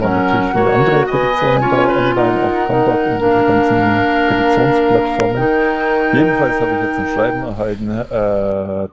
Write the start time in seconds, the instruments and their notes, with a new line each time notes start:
0.00 bassoon F#3, clarinet C#4, oboe A#4, flute F#5
0.52 bassoon A#3, clarinet F#4, oboe C#5
1.06 bassoon B3, oboe D#5, flute G#5
1.33 clarinet B4
1.60 bassoon C#4, clarinet F4, oboe C#5
1.87 oboe B4
2.14 bassoon D#4, oboe A#4, flute F#5
2.68 bassoon D#3, clarinet D#4
3.18 bassoon A#3, clarinet D4, flute F5
5.35 bassoon D#3, clarinet D#4, flute G5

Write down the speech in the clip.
waren natürlich viele andere Petitionen da online, auch Comeback und diese ganzen Petitionsplattformen. Jedenfalls habe ich jetzt ein Schreiben erhalten, äh,